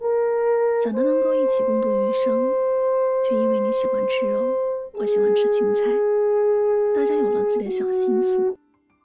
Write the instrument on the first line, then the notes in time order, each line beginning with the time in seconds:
horn
0.00 A#4
0.93 C5
4.94 G#4
7.65 F#4